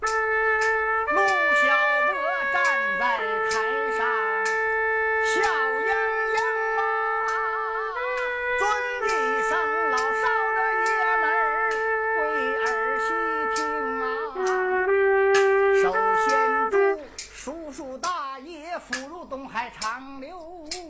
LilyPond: \new Staff \with { instrumentName = "trumpet" } { \time 4/4 \tempo 4 = 113 a'2 d''2 | cis''2 a'2~ | a'1~ | a'2. b'4~ |
b'4 a'2.~ | a'1~ | a'2. fis'4 | g'2 a'4. g'8 | }